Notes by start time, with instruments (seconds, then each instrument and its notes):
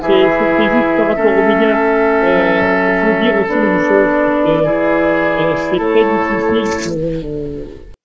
0.00 bassoon E3, clarinet E4, oboe G#4, flute E5
1.15 bassoon A3, clarinet C#4, oboe A4
2.33 bassoon F#3
3.47 bassoon B3, clarinet D4, flute D5
4.63 bassoon E3, clarinet E4, oboe G#4
5.77 bassoon A3, oboe A4, flute C#5